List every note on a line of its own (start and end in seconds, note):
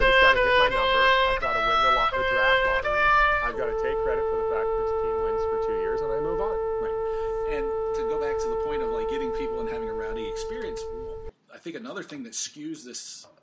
0.00 0.35 C5
0.35 0.70 B4
0.70 1.40 C5
1.41 2.11 E5
2.12 2.82 C5
2.83 3.53 D5
3.53 11.29 A4